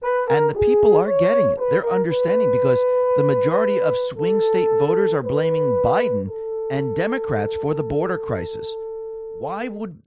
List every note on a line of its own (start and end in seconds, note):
0.02 0.27 B4
0.27 0.53 A#4
0.55 1.04 G#4
1.04 1.57 C#5
1.57 1.83 B4
1.83 2.08 A#4
2.08 4.15 B4
4.15 5.20 A4
5.23 6.26 B4
6.26 9.91 A4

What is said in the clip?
And the people are getting it. They're understanding because the majority of swing state voters are blaming Biden and Democrats for the border crisis. Why would